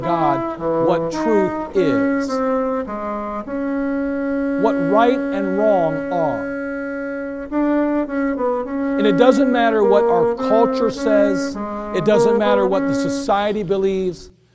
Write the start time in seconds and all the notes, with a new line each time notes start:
0.00 E4
0.58 E3
1.11 D#4
1.74 C#4
2.27 C4
2.86 G#3
3.45 C#4
7.49 D4
8.07 C#4
8.36 B3
8.64 C#4
9.81 A#3
10.36 C4
10.94 C#4
11.53 G#3
12.10 A#3
12.41 B3
12.69 C#4